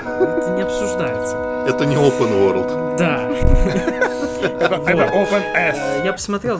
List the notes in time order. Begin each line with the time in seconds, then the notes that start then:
0.00 B3 D#4 B4 F#5
4.93 G#3 G#5
5.75 C5 F#5